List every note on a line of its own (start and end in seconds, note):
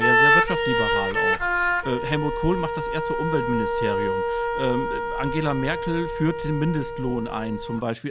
0.00 0.45 A4
0.45 1.13 A#4
1.13 1.36 A4
1.39 1.82 F4
1.82 7.78 A#4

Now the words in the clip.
ja sehr wirtschaftsliberal auch. Äh, Helmut Kohl macht das erste Umweltministerium. Ähm, Angela Merkel führt den Mindestlohn ein zum Beispiel.